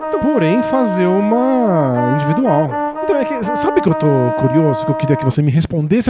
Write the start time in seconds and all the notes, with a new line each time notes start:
0.00 D#4
1.95 D4
2.44 D#4
2.70 D4
2.94 D#4
3.43 D4
3.88 D#4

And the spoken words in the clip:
porém fazer uma individual. Então, é que, sabe que eu tô curioso, que eu queria que você me respondesse